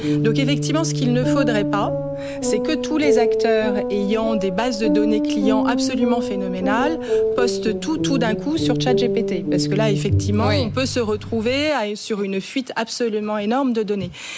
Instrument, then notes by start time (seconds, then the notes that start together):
tuba
0.00 D3
1.22 D4
1.83 C#4
2.41 B3
3.02 A3
3.61 B3
4.22 C#4
4.82 D4
5.41 C4
5.99 B3
6.62 C4
6.77 B3
7.07 A3
7.36 G3
7.65 F#3
7.96 E3
8.26 F#3
8.57 D3
8.85 G3
9.43 D3
10.09 G2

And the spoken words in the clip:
Donc effectivement, ce qu'il ne faudrait pas, c'est que tous les acteurs ayant des bases de données clients absolument phénoménales postent tout tout d'un coup sur ChatGPT parce que là effectivement Oui. on peut se retrouver sur une fuite absolument énorme de données.